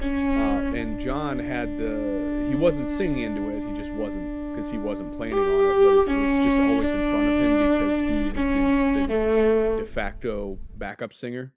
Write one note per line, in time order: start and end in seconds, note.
0.00 0.76 C#4
0.76 5.31 D4
5.31 6.07 G4
6.07 6.81 C#4
6.81 8.33 D4
8.35 9.08 C#4
9.08 9.84 A3